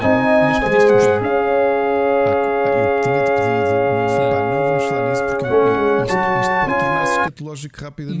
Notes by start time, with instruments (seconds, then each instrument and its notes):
0.00 tuba C4, trombone D#4, horn D#5, trumpet G#5
0.60 tuba G#3, trombone G#4, horn C5
0.89 trumpet F#5
1.20 tuba C#4, horn C#5, trumpet F5
5.43 trombone C#4, trumpet F#5
5.49 tuba A3
5.75 tuba G#3
6.08 tuba F#3, trombone F#4, trumpet A5
6.65 tuba C#4, trombone F4, trumpet G#5
6.97 horn B4